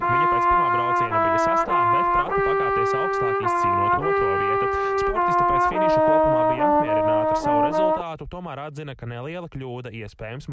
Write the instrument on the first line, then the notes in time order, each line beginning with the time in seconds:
trombone
0.01 F4
1.11 E4
1.68 F4
2.30 G4
3.43 F4
4.01 G4
5.15 F4
5.73 D#4
6.57 D4
6.85 D#4
7.42 D4
7.70 D#4